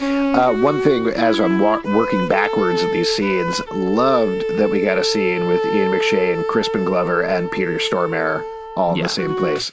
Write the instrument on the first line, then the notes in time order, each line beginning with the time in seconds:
violin
0.00 C#4
0.45 F#4
1.16 E4
1.84 B4
2.29 A4
3.20 B4
3.66 A4
9.16 F#4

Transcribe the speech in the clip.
Uh, one thing, as I'm wa- working backwards at these scenes, loved that we got a scene with Ian McShane, Crispin Glover, and Peter Stormare all in the same place.